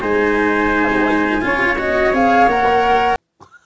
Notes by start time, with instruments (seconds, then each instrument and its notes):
0.00 tuba G#3, cello D#4, trumpet C5, flute G#5
1.41 tuba C#4, cello F4, trumpet C#5
1.78 cello F#4, flute D#5
2.13 tuba C4, cello G#4, flute F5
2.47 tuba A#3, cello A#4, flute F#5